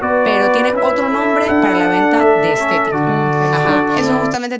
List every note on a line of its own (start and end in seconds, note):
0.00 0.72 B3
0.00 0.72 F#4
0.00 1.10 B4
0.00 0.74 D5
0.72 1.45 C#4
0.72 1.83 E4
0.72 1.47 E5
1.10 4.35 A4
1.47 2.20 D4
1.47 2.19 F#5
1.84 2.56 D4
2.19 2.90 A3
2.19 2.91 E5
2.58 2.93 C#4
2.90 3.63 D3
2.90 4.01 F#4
2.90 4.35 D5
3.66 3.99 D4
3.99 4.35 C4
3.99 4.35 E4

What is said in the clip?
pero tiene otro nombre para la venta de estética. Mm, perfecto. Ajá. Eso justamente